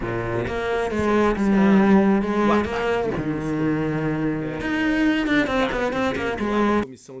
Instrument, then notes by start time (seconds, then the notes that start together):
cello
0.01 A#2
0.47 A#3
0.91 G#3
1.36 G3
2.22 G#3
2.65 A#3
3.17 D#3
4.60 D#4
5.26 D4
5.46 C4
5.71 B3
5.92 C4
6.15 A#3
6.39 G#3